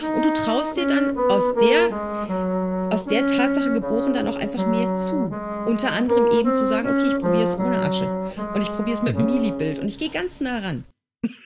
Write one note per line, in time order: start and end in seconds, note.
0.00 0.75 D#4
0.75 1.13 C#4
1.15 1.53 B3
1.55 1.89 A#3
1.89 2.27 G#3
2.28 3.03 F#3
3.05 3.80 C#4
3.80 4.56 C#3
4.56 5.29 F#3
5.29 6.05 G#3
6.07 6.43 A#3
6.43 6.81 C4
6.81 7.19 C#4
7.22 7.57 F3
7.57 8.33 F#3
8.36 9.12 G#3
9.12 9.88 C#3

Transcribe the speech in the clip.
Und du traust dir dann aus der, aus der Tatsache geboren dann auch einfach mehr zu. Unter anderem eben zu sagen, okay, ich probiere es ohne Asche. Und ich probiere es mit mhm. Mili-Bild. Und ich gehe ganz nah ran.